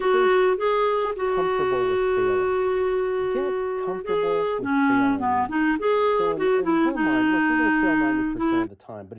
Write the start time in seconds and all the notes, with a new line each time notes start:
0.00 F#4
0.57 G#4
1.15 F#4
4.04 G#4
4.62 C#4
5.18 B3
5.48 D#4
5.78 G#4
6.36 F#4
6.62 E4
6.93 D#4
8.36 E4